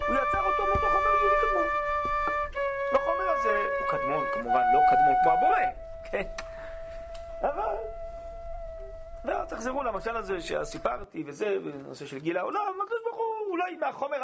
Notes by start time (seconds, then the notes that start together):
0.00 D5
2.54 C#5
4.44 F#5
5.69 E5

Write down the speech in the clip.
הוא יצר אותו מאותו חומר יולי קדמון. והחומר הזה הוא קדמון, כמובן לא קדמון כמו הבורא, כן? אבל, ואז תחזרו למשל הזה שסיפרתי וזה, בנושא של גיל העולם, הקדוש ברוך הוא, אולי מהחומר